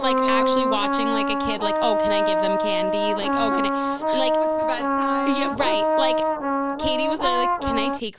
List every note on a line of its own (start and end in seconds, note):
0.00 0.79 C4
0.79 1.59 C#4
1.61 3.21 D#4
3.22 4.00 C#4
4.00 4.77 D#4
4.77 5.57 C#4
5.62 6.40 D#4
6.40 6.77 C#4
6.77 7.17 D#4
7.21 7.60 F4
7.60 8.00 C#4